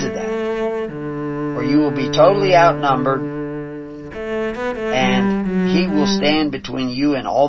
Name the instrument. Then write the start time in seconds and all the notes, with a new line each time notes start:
cello
0.00 A3
0.88 D3
4.14 A3
4.55 B3
4.75 A3
5.00 G3
5.44 F#3
5.87 G3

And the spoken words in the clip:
to that. Where you will be totally outnumbered and he will stand between you and all